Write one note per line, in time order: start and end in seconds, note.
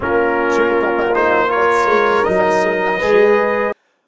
0.00 1.85 A#3
0.00 1.09 C#4
0.00 1.48 F4
0.00 1.14 A#4
1.14 1.48 D#4
1.14 1.50 C5
1.48 2.23 F4
1.48 2.98 A#4
1.48 2.24 C#5
1.85 2.22 G#3
2.24 3.02 F#3
2.24 3.00 D#4
2.24 3.73 D#5
2.98 3.73 G#3
2.98 3.73 G#4
2.98 3.73 B4